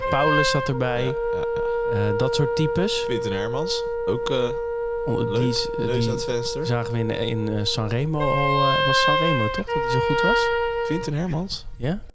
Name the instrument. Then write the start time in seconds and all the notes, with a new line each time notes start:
oboe
0.00 C5
0.70 A#4
8.19 C5
9.67 A#4